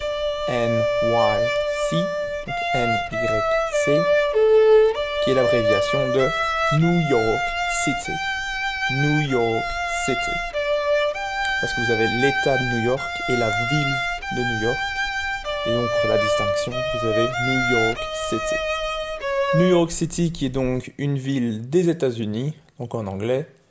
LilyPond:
\new Staff \with { instrumentName = "violin" } { \time 4/4 \tempo 4 = 97 d''1 | f''4 e''4 d''4 a'4 | d''2 e''4 f''4~ | f''4 g''2 f''4~ |
f''4 d''4 g''2~ | g''4 f''2 g''4~ | g''4 d''2 dis''4 | f''4 dis''2 cis''4 | }